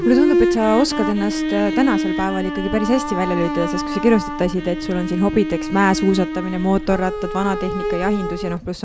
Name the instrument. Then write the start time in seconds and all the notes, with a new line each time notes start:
viola
0.00 F4
0.59 D#4
0.88 D4
1.14 D#4
2.28 D4
4.57 D#4
6.87 G#4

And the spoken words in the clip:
mulle tundub, et sa oskad ennast äh, tänasel päeval ikkagi päris hästi välja lülitada, sest kui sa kirjutasid, et sul on siin hobideks mäesuusatamine, mootorrattad, vanatehnika, jahindus ja noh, pluss